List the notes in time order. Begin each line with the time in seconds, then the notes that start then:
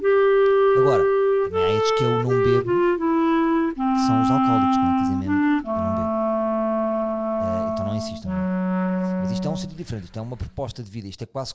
0.00 G4
1.50 A4
2.26 G4
2.64 F4
2.97 E4
3.75 C4
5.23 D4
5.62 A3
8.22 F#3